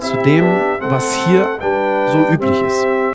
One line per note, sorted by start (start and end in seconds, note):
0.00 0.38 C4
0.00 0.39 E4
0.00 0.80 G4
0.00 0.80 E5
0.38 0.78 B3
0.38 0.78 D4
0.78 1.59 A3
0.78 1.57 C4
0.78 1.59 A4
0.78 1.59 F#5
1.60 2.40 G3
1.60 2.38 D4
1.60 2.35 B4
1.60 2.39 G5
2.35 3.13 C4
2.35 3.13 G4
2.35 3.13 E5